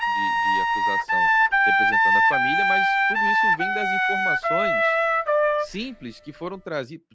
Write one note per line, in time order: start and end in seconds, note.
0.00 1.04 A#5
1.08 1.49 A5
1.51 1.91 G5
1.91 2.32 A5
2.32 3.14 G5
3.14 3.56 A5
3.58 4.42 F#5
4.42 5.26 E5
5.26 5.67 D5